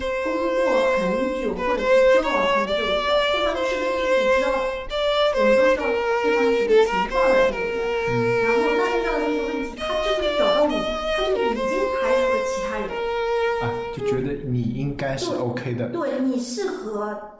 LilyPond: \new Staff \with { instrumentName = "violin" } { \time 4/4 \tempo 4 = 135 c''2.~ c''8 b'8 | c''4 cis''4 d''2 | c''2. d''4 | c''4 ais'2 a'8 ais'8 |
c''4 ais'2.~ | ais'2 dis''4 d''4 | dis''4. ais'8 c''2~ | c''4 ais'2~ ais'8 gis'8 | }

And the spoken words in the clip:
工作很久，或者是交往很久的，互相知根知底，知道我们都知道对方是什么情况的这种人，嗯，然后那遇到这个问题，他之所以找到你，他就已经排除了其他人，啊，就觉得你应该是 OK 的，对你适合